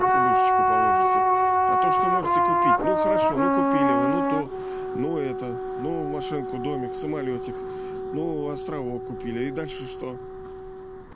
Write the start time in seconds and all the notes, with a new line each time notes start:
0.00 F#4
2.23 F4
2.80 D#4
3.34 C#4
4.44 F#4